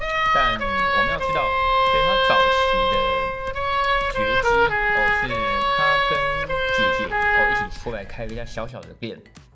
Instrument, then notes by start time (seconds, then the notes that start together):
oboe
0.00 D#5
0.59 C#5
1.19 C5
3.54 C#5
4.14 C5
4.43 A#4
4.69 G#4
5.29 C#5
6.48 C5
7.10 G#4